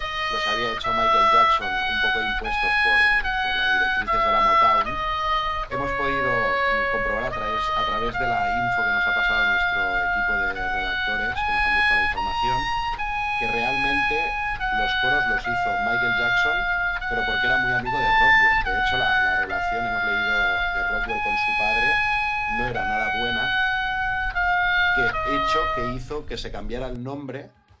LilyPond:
\new Staff \with { instrumentName = "oboe" } { \time 4/4 \tempo 4 = 74 dis''4 e''4 fis''4 gis''4 | fis''4 e''4 dis''4 cis''4~ | cis''4 dis''4 f''2~ | f''4 fis''4 gis''4 ais''4 |
gis''2 fis''4 f''4~ | f''4 fis''4 a''4 fis''4 | f''2 gis''2 | fis''2 f''4 dis''4 | }